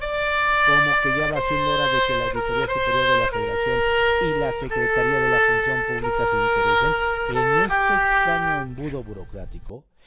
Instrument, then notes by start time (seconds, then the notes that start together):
oboe
0.00 D5
1.34 C5
2.35 A#4
2.67 C5
3.32 A#4
4.70 A4
6.02 A#4
7.34 A4
7.68 G4